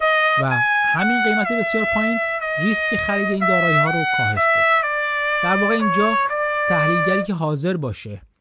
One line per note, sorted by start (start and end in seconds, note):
0.00 0.47 D#5
0.49 0.98 G#5
0.98 1.44 F#5
1.44 2.40 E5
2.40 3.37 D#5
3.40 3.86 E5
3.86 4.34 F#5
4.35 4.82 E5
4.82 5.79 D5
5.80 6.28 C#5
6.29 7.26 D5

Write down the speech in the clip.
و همین قیمت بسیار پایین ریسک خرید این دارایی ها رو کاهش بده. در واقع اینجا تحلیلگری که حاضر باشه